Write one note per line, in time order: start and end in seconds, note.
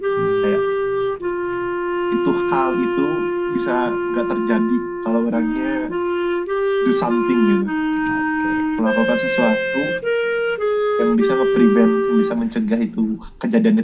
0.00 1.18 G4
1.19 5.30 F4
5.30 5.89 D#4
5.89 6.45 F4
6.45 7.04 G4
7.06 7.64 F4
7.64 8.82 D#4
8.83 10.01 C5
10.02 10.58 A#4
10.58 11.17 G#4
11.18 12.35 G4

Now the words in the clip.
Hmm. kayak itu hal itu bisa nggak terjadi kalau orangnya do something gitu oke melakukan sesuatu yang bisa nge-prevent, yang bisa mencegah itu kejadian